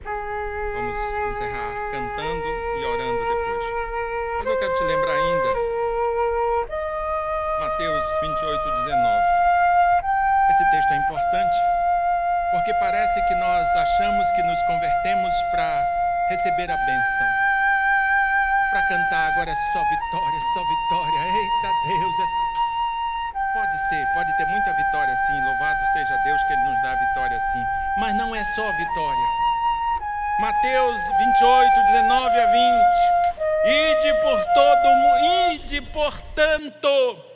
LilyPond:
\new Staff \with { instrumentName = "flute" } { \time 4/4 \tempo 4 = 54 gis'2 ais'2 | c''4 ais'4 dis''2 | f''4 g''4 f''2~ | f''2. g''4~ |
g''4. gis''8 ais''2~ | ais''4 g''2.~ | g''4. gis''8 ais''4 gis''4 | g''4 f''4 dis''4 f''4 | }